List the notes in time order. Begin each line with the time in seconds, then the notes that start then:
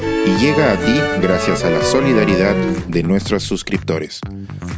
0.00 C#4 E4 A4 A5
0.39 A3 A4 C#5
0.79 D4 D5 F#5
1.21 A3 C#5 E5
1.40 G#4
1.59 B3 F#4 B4 D5
1.99 E3 G4 C#5
2.41 F#3 F#4 A#4
2.61 E4